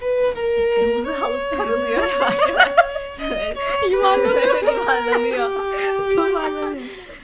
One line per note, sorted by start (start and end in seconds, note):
0.00 0.35 B4
0.35 1.04 A#4
1.04 3.18 C#5
3.18 3.54 D#5
3.54 3.90 C#5
3.91 4.62 B4
4.62 5.34 A#4
5.35 6.74 G4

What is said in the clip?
Bitir. Kırmızı halı sarılıyor yavaş yavaş. evet. Yuvarlanıyor. Yuvarlanıyor. Toparlanıyor.